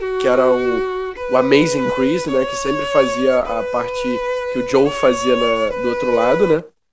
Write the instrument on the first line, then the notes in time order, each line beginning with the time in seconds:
violin
0.00 F#4
1.16 B4
2.28 C#5
3.45 B4
4.85 C#5
5.70 B4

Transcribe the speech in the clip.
que era o, o Amazing Chris, né? Que sempre fazia a parte que o Joe fazia na, do outro lado, né?